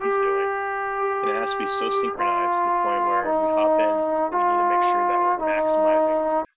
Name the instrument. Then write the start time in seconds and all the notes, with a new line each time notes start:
trombone
0.00 G4
2.18 F4
3.24 D#4
4.31 F4
5.38 D#4